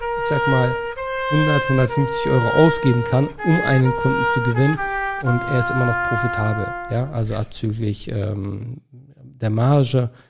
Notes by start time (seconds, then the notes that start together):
0.00 A#4
0.96 C5
1.88 A#4
3.38 G#4
3.83 A#4
4.54 G#4
4.76 G4
5.23 F4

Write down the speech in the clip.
ich sag mal, 100, 150 Euro ausgeben kann, um einen Kunden zu gewinnen und er ist immer noch profitabel, ja, also abzüglich ähm, der Marge